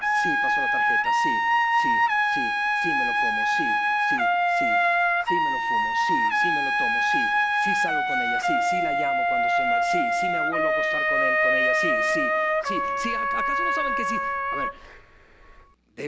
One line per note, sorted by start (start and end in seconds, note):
0.00 1.04 G#5
1.04 2.08 A#5
2.08 4.18 G#5
4.18 5.23 F5
5.26 6.31 A#5
6.31 7.88 G#5
7.88 8.41 F#5
8.42 10.52 F5
10.52 12.62 D#5
12.64 14.74 C#5